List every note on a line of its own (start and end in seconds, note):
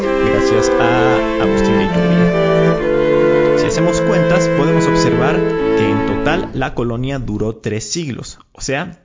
0.00 0.47 C4
0.00 1.87 E4
0.00 0.93 G4
0.00 1.85 C5
0.47 0.94 B3
0.94 1.40 A3
0.94 2.31 A4
1.42 1.87 G3
1.87 2.32 F3
1.87 4.64 A3
1.87 2.81 D5
2.31 2.78 E3
2.31 2.77 G4
2.78 3.72 D3
2.78 3.70 F4
2.78 3.72 B4
3.72 5.57 E3
3.72 6.52 E4
3.72 4.63 C5
4.63 5.57 G#3
4.63 5.09 B4
5.10 6.48 A4
5.57 6.51 A2
5.57 6.49 C#4